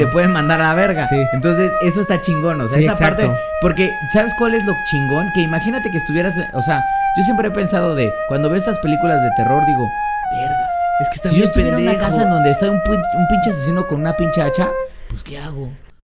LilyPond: \new Staff \with { instrumentName = "flute" } { \time 4/4 \tempo 4 = 129 dis''4. e''8 fis''8 e''8 dis''4 | cis''2 dis''2 | gis''1~ | gis''2 g''2 |
dis''2. f''4 | g''4 gis''4 fis''4 f''4 | dis''2 f''4 dis''4 | f''4 cis''4 dis''4 c''4 | }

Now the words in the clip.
Y te pueden mandar a la verga. Sí. Entonces, eso está chingón. O sea, Sí, esa exacto. parte. Porque, ¿sabes cuál es lo chingón? Que imagínate que estuvieras. O sea, yo siempre he pensado de. Cuando veo estas películas de terror, digo, verga. Es que está si yo estuviera en una casa en donde está un, un pinche asesino con una pinche hacha, pues, ¿qué hago?